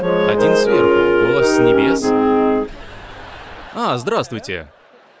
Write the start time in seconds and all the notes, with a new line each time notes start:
0.00 F3 G#3 G#4 C#5
0.36 D#3 C5
0.65 C#3 F4 A#4
1.32 D#3 D#4 G4
1.67 C#4
1.98 G#2 C4 D#4 G#4